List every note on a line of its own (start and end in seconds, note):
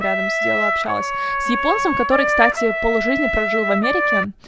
0.00 0.85 E5
0.87 2.10 C#5
2.10 2.53 D5
2.56 3.82 E5
3.82 4.24 D5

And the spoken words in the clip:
рядом сидела, общалась. С японцем, который, кстати, полжизни прожил в Америке.